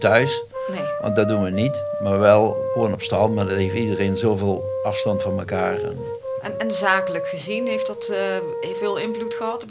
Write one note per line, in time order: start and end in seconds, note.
0.00 0.48 A#4
0.52 0.76 C5
0.76 1.00 D5
1.00 1.49 D#5
1.51 2.46 D5
2.46 2.95 C5
2.98 4.46 A#4
4.47 5.45 C5
5.45 5.95 G#4
5.96 6.21 A#4
6.21 6.42 C5
6.42 7.41 C#5
7.44 7.93 C5
7.93 9.67 A#4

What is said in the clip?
thuis, nee. want dat doen we niet. Maar wel gewoon op stal. Maar dan heeft iedereen zoveel afstand van elkaar. En En, en zakelijk gezien, heeft dat eh, veel invloed gehad op